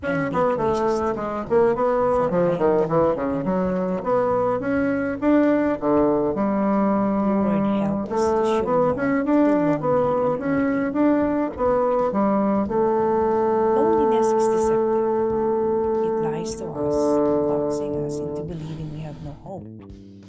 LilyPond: \new Staff \with { instrumentName = "bassoon" } { \time 4/4 \tempo 4 = 104 cis'8 b8 a4 gis8 ais8 b4 | f8 dis8 e8 cis8 fis4 b4 | cis'4 d'4 d4 g4~ | g2 a4 b8 cis'8 |
d'4 b4 cis'4 d'4 | b4 g4 a2~ | a1~ | a4 d2. | }